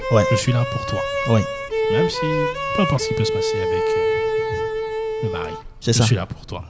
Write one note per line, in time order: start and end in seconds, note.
0.00 0.42 C5
0.45 1.70 C#5
1.70 2.12 A4
2.12 2.54 B4
2.54 2.96 C#5
2.98 5.62 A4